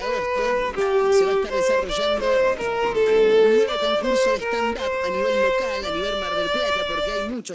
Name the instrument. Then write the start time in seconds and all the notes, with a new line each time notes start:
violin
0.00 B4
0.75 G4
1.49 C5
1.88 D5
2.20 C5
2.58 A#4
2.94 A4
3.67 D5
4.02 C5
4.39 A#4
4.77 C5
5.83 D5